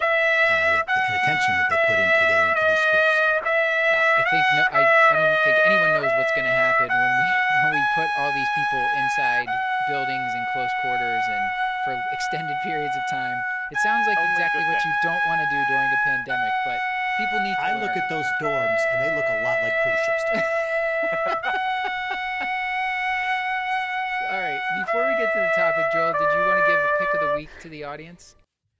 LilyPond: \new Staff \with { instrumentName = "trumpet" } { \time 4/4 \tempo 4 = 70 e''4 fis''4 e''4 dis''4 | e''4 fis''8 e''8 dis''4 e''4 | fis''4 gis''2 fis''4~ | fis''1 |
gis''2. fis''4~ | fis''4. e''2~ e''8~ | e''4 fis''2.~ | fis''4 e''4. d''4. | }